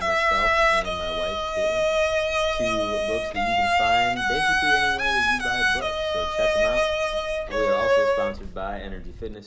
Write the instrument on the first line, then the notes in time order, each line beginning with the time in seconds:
violin
0.00 E5
0.84 D#5
3.34 F5
4.16 F#5
4.98 G#5
5.39 F#5
5.81 D#5
7.51 C#5